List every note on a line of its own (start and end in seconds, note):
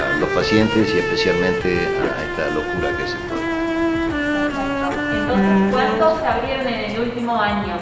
0.00 0.20 F4
0.20 0.41 G4
0.41 0.61 A4
0.61 0.79 A#4
0.79 1.61 A4
1.61 2.02 G4
2.08 3.29 F4
3.29 4.10 E4
4.10 4.51 D4
4.51 4.92 C#4
4.94 5.32 D4
5.32 5.73 G3
5.73 6.14 A3